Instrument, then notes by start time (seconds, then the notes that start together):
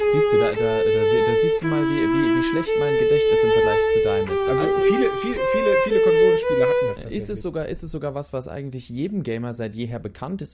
violin
0.00 G#4
0.55 A4
1.62 E4
2.66 A4
4.28 G4
5.36 C5
5.89 A4
6.42 B4